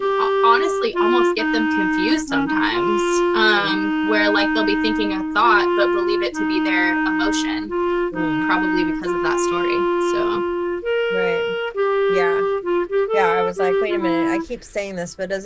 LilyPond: \new Staff \with { instrumentName = "clarinet" } { \time 4/4 \tempo 4 = 133 g'2 f'4 dis'4~ | dis'4 cis'8 dis'8 f'2 | dis'1 | f'2 dis'2~ |
dis'4 f'4 dis'2 | f'1 | ais'2 g'2 | f'8 g'8 a'4 g'8. f'16 e'4 | }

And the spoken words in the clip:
honestly almost get them confused sometimes um where like they'll be thinking a thought but believe it to be their emotion mm. probably because of that story so. Right. Yeah. Yeah i was like wait a minute i keep saying this but does